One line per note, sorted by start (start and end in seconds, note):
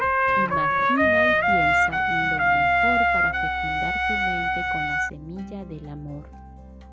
0.00 0.47 C5
0.49 0.96 C#5
0.96 1.42 D#5
1.42 1.89 F5
1.91 2.38 F#5
2.38 3.32 F5
3.32 5.09 F#5